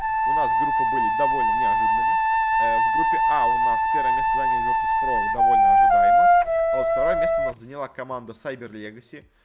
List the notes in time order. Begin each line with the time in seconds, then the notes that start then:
0.00 A5
5.36 G5
5.90 F5
6.44 E5